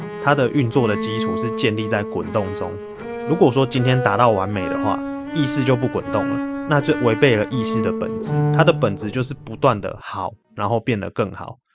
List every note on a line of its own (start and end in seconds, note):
0.00 0.75 G#3
0.75 2.25 A3
2.25 3.00 G#3
3.01 3.76 A#3
3.77 4.51 B3
4.51 5.25 C#4
5.25 6.00 D4
6.00 6.75 C#4
6.79 7.51 D4
7.51 8.26 A3
8.26 9.01 D3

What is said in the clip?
它的运作的基础是建立在滚动中。如果说今天达到完美的话，意识就不滚动了，那就违背了意识的本质。它的本质就是不断的好，然后变得更好，